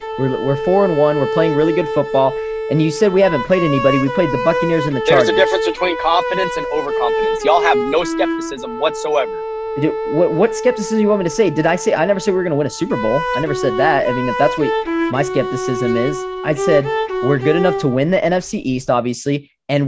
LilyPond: \new Staff \with { instrumentName = "violin" } { \time 4/4 \tempo 4 = 107 a'1~ | a'4.~ a'16 b'8 cis''4 b'8.~ | b'8. a'4. b'4.~ b'16~ | b'16 a'4 gis'4 e'4 a'8.~ |
a'1~ | a'2. b'4 | fis'4 b'4 a'8 e'8 fis'4~ | fis'4. g'8 a'8 fis'8 g'4 | }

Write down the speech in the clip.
We're, we're four and one. We're playing really good football. And you said we haven't played anybody. We played the Buccaneers and the Chargers. There's a difference between confidence and overconfidence. Y'all have no skepticism whatsoever. Dude, What, what skepticism you want me to say? Did I say I never said we were going to win a Super Bowl? I never said that. I mean, if that's what my skepticism is, I said we're good enough to win the NFC East, obviously, and